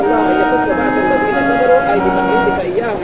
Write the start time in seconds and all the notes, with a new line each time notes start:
0.00 D#4 A#4 F#5
0.07 D#4
0.68 C4 G#4 G#5
1.30 C#4 F5
1.94 F#3 A#4 F#5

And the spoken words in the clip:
الله ان يكف باس الذين كفروا أي بتحريضك اياهم